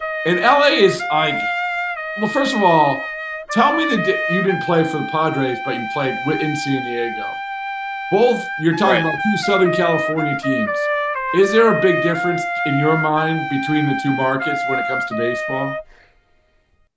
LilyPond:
\new Staff \with { instrumentName = "trumpet" } { \time 4/4 \tempo 4 = 121 dis''2 f''2 | dis''2. d''4 | dis''4 g''2.~ | g''1~ |
g''4. gis''4 g''8 f''8 dis''8~ | dis''8 f''8 dis''8 d''4 c''8 d''8 dis''8~ | dis''8 f''2 g''4.~ | g''4 f''4. dis''4. | }